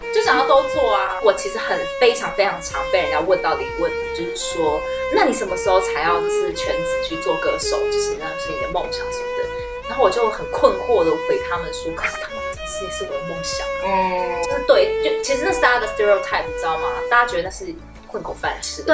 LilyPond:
\new Staff \with { instrumentName = "violin" } { \time 4/4 \tempo 4 = 110 ais'4 c''4 cis''2~ | cis''4 c''4 ais'2 | c''2 ais'4 gis'4 | c''4 cis''4 gis'4 cis''4 |
b'2 cis''4 b'4~ | b'2 dis''8 cis''8 dis''4 | cis''2 b'4 a'4 | b'4 cis''4 b'2 | }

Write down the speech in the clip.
就想要都做啊！我其实很非常非常常被人家问到的一个问题，就是说，那你什么时候才要就是全职去做歌手？就是那是你的梦想什么的。然后我就很困惑的回他们说：“可是当工程师也是我的梦想啊。”嗯，就是对，就其实那是大家的 stereotype，你知道吗？大家觉得那是混口饭吃的。